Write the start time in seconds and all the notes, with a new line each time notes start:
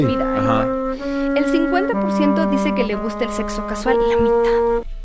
0.00 C4
0.98 C#4
1.91 G3
2.91 G#3
3.84 A#3